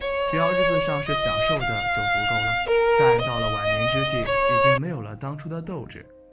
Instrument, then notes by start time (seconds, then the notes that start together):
violin
0.00 C#5
1.05 D#5
1.60 F5
2.66 A#4
3.18 D#5
4.26 C#5